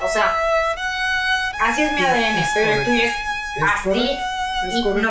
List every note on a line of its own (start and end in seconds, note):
0.00 0.76 E5
0.76 1.52 F#5
1.52 3.86 G#5
3.90 5.04 F#5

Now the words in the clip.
O sea, así es mi ADN, es pero el tuyo es, Es así es y correcto.